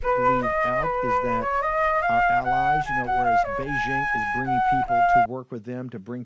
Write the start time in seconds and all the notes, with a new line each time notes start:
0.02 B4
0.42 D#5
0.82 B4
1.41 C#5
1.61 D#5
2.02 F5
2.43 F#5
2.85 G#5
3.05 F#5
3.24 F5
3.44 C#5
3.65 G#5
4.44 F#5
4.87 F5